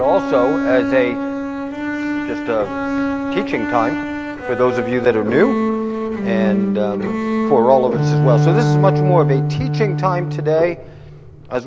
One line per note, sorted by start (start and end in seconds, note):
0.00 1.71 C#4
1.71 2.59 D4
2.62 3.50 C#4
3.50 4.38 D4
4.38 5.27 B3
5.30 6.15 A3
6.15 7.03 G3
7.05 7.93 A3
7.94 10.58 D3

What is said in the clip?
also as a just a teaching time for those of you that are new and um, for all of us as well. So this is much more of a teaching time today as